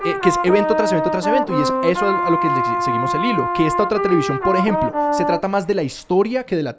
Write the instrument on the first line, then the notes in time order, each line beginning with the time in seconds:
trombone
0.00 G4
0.22 F4
0.48 D#4
1.22 D4
1.47 C4
1.94 F4
3.94 G4
4.42 F4
4.69 D#4
4.92 D4